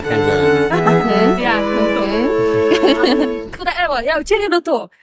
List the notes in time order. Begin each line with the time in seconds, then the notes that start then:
0.00 D3 D4 A4 F#5
0.34 C#4
0.70 E3 B3 G#4 E5
1.04 F#3 A4
1.36 G#3 E4 B4 D5
2.09 A3 A4 C#5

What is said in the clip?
In želja. Ja, to. Mhm. Um, tako da, evo, ja, včeraj je bilo to